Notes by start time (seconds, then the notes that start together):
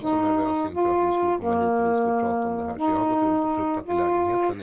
0.00 D#4
0.70 F4
1.38 A#3
2.76 D#4
3.83 F4